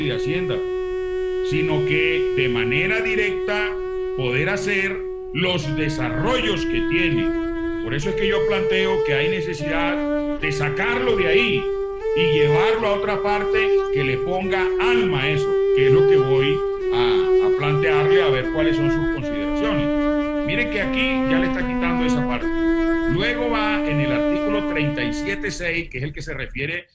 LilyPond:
\new Staff \with { instrumentName = "viola" } { \time 4/4 \tempo 4 = 75 fis'1~ | fis'2. dis'4 | e'2 a'2 | d'4 g'2 a'4 |
g'2 fis'4 g'4~ | g'4 fis'4 g'4 e'4 | d'2 c'4 b4 | e'4 d'2. | }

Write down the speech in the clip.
y de Hacienda, sino que de manera directa poder hacer los desarrollos que tiene. Por eso es que yo planteo que hay necesidad de sacarlo de ahí y llevarlo a otra parte que le ponga alma a eso, que es lo que voy a, a plantearle a ver cuáles son sus consideraciones. Mire que aquí ya le está quitando esa parte. Luego va en el artículo 37.6, que es el que se refiere